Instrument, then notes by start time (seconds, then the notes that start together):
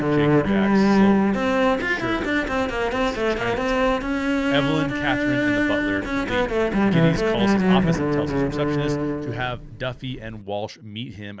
cello
0.00 D3
0.45 G3
1.34 C4
1.81 F4
2.00 E4
2.24 D4
2.48 C4
2.69 A#3
2.91 C4
3.15 A3
3.37 A#3
3.57 C4
4.01 C#4
4.89 D4
6.05 C#4
6.28 B3
6.49 A3
6.73 G3
6.92 E3
7.16 A3
7.38 G3
7.60 F#3
7.83 E3
7.96 D3
8.28 C#3
8.50 D3